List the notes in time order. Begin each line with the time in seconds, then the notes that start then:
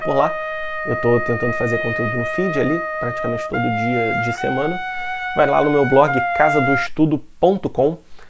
0.00 D#5
3.52 F5
4.36 F#5
6.06 F5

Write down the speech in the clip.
por lá. Eu estou tentando fazer conteúdo no feed ali, praticamente todo dia de semana. Vai lá no meu blog casadoestudo.com,